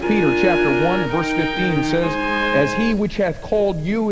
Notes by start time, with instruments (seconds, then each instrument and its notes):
0.00 cello D4, viola F4, oboe A#4 G#5
1.05 viola D#4, cello D#4, oboe G5
1.57 cello D#3
2.01 cello G#3, oboe C5 G#5